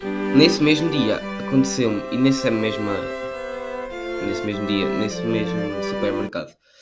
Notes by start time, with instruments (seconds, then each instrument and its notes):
0.00 cello G3, viola B3, violin D4 G4
0.58 cello B3, viola D4, violin G4 D5
1.20 cello G3, viola G4, violin B4
1.80 cello C4, violin C5 E5
3.31 cello B3
3.89 cello A3, viola F4, violin F5
4.50 cello G3, viola G4, violin E5
5.09 cello F3, viola A4, violin D5
5.69 cello G3, viola G4, violin B4
5.98 viola F4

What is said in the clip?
nesse mesmo dia aconteceu-me, e nessa mesma, nesse mesmo dia, nesse mesmo supermercado,